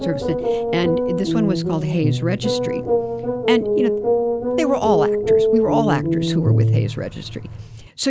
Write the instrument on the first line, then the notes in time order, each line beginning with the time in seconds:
tuba
0.00 C#4
0.21 B3
0.42 A#3
0.83 B3
1.24 E3
1.64 F#3
2.02 B2
2.43 B3
2.86 A#3
3.23 B3
3.42 A3
3.61 G#3
4.03 A#3
4.41 B3
4.82 G#3
5.25 A3
5.65 D3
6.03 E3
6.44 A2